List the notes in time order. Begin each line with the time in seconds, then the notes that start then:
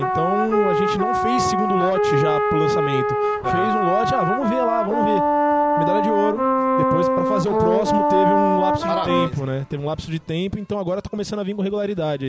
0.00 F#4
0.51 G#4
0.98 F#4
1.94 G#4
3.43 F#4
4.41 E4
4.91 D4
6.35 C4
7.49 A3
7.83 D4
8.80 E4
9.05 C4